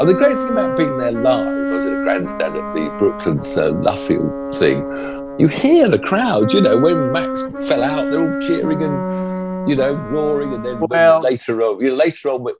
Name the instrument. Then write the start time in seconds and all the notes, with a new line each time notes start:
bassoon
0.00 C4
1.12 C#4
2.23 G#3
3.35 C#3
6.38 C4
7.52 C#4
8.61 F#3
9.75 G#3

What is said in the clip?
And the great thing about being there live, I was at a grandstand at the Brooklands uh, Luffield thing. You hear the crowd, you know, when Max fell out, they're all cheering and, you know, roaring. And then Well- later on, you know, later on,